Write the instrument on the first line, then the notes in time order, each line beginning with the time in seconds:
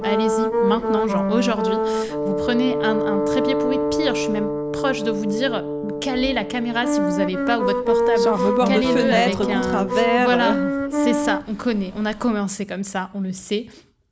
bassoon
0.00 A3
0.50 A#3
0.81 A3
1.06 G3
1.55 A3
2.07 D3
6.80 D4
7.30 C#4
7.57 B3
7.84 A#3
8.34 B3
8.60 G3
8.82 E3
9.09 F#3
9.37 B2
9.87 B3
10.38 C#4
10.90 D4